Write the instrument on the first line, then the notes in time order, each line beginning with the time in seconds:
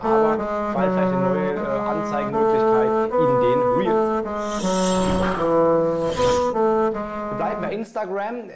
bassoon
0.02 A3
0.37 G#3
0.75 F#3
1.55 G#3
2.31 A3
3.10 B3
3.84 A3
4.23 G#3
4.61 F#3
5.36 E3
6.14 B3
6.52 A3
6.93 G#3